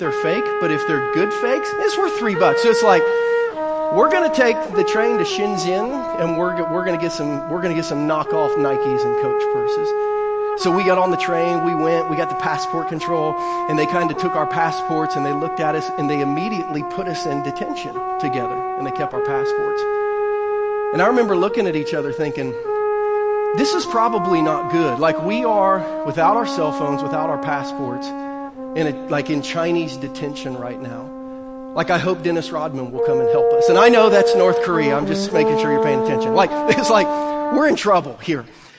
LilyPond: \new Staff \with { instrumentName = "trombone" } { \time 4/4 \tempo 4 = 51 gis'2 ais'4 dis'4 | gis'8 fis'8 e'2 gis'4~ | gis'4 fis'2 f'4 | fis'2~ fis'16 f'4 fis'8.~ |
fis'16 gis'2 ais'4 gis'8.~ | gis'16 f'4 dis'4 cis'4.~ cis'16~ | cis'16 c'2.~ c'8. | ais4. a16 g16 a4 d'4 | }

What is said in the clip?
they're fake, but if they're good fakes, it's worth three bucks. So it's like we're going to take the train to Shenzhen and we're, we're going to get some, we're going to get some knockoff Nikes and Coach purses. So we got on the train, we went, we got the passport control, and they kind of took our passports and they looked at us and they immediately put us in detention together and they kept our passports. And I remember looking at each other thinking, this is probably not good. Like we are without our cell phones, without our passports, in a, like in Chinese detention right now. Like I hope Dennis Rodman will come and help us. And I know that's North Korea. I'm just making sure you're paying attention. Like it's like we're in trouble here.